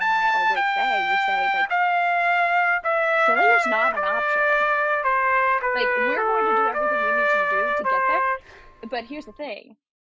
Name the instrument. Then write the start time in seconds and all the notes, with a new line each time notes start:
trumpet
0.00 A5
0.55 G5
1.69 F5
2.83 E5
3.35 F5
3.63 E5
3.96 D5
5.04 C5
5.62 B4
6.17 A4
6.73 D5
7.84 C5